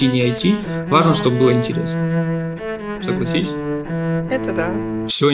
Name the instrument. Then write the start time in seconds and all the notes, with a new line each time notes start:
cello
0.00 B3
0.21 A3
0.42 G#3
0.66 E3
0.87 F#3
1.08 G#3
1.28 A3
1.71 E3
2.58 A3
2.79 G#3
3.01 F#3
3.23 E3
3.41 D3
3.88 E3
4.27 A2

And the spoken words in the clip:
не IT, важно, чтобы было интересно. Согласись? Это да. Все